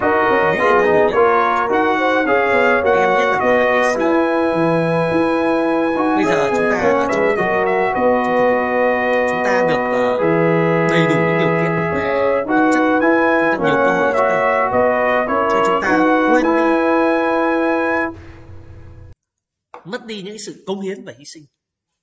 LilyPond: <<
  \new Staff \with { instrumentName = "trumpet" } { \time 4/4 \tempo 4 = 106 dis''2 cis''4 fis''4 | f''4 fis''4 dis''4 gis''4~ | gis''1 | fis''8 e''8 dis''8 e''8 dis''2~ |
dis''2 e''2~ | e''2 fis''4 gis''4 | fis''4 e''4 dis''4 cis''4 | fis''4 gis''2. | }
  \new Staff \with { instrumentName = "horn" } { \time 4/4 ais'4 gis'4 ais'4. c''8 | cis''2 b'2~ | b'2. e''8 dis''8 | cis''8 b'8 ais'4 b'2~ |
b'1~ | b'4 cis''4 b'2 | cis''2 b'4 ais'4 | b'1 | }
  \new Staff \with { instrumentName = "trombone" } { \time 4/4 fis'4 f'8 dis'8 f'4 fis'4 | gis'4 fis'2 e'4~ | e'2~ e'8 fis'8 gis'4 | cis'4 fis'2.~ |
fis'2 gis'2~ | gis'2 fis'4 e'4 | cis'4 fis'2 e'4 | fis'4 e'2. | }
  \new Staff \with { instrumentName = "tuba" } { \time 4/4 dis'8 cis'8 b4 ais4 dis'4 | cis'8 b8 ais4 b4 e'4 | e4 e'4. dis'8 cis'8 b8 | ais8 gis8 fis4 b2~ |
b2 e2~ | e4 cis'4 dis'4 e'4 | ais2 b4 cis'4 | dis'4 e'2. | }
>>